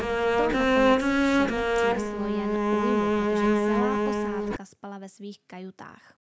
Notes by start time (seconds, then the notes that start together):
0.00 A#3
0.53 C4
1.00 C#4
1.49 A#3
1.95 G#3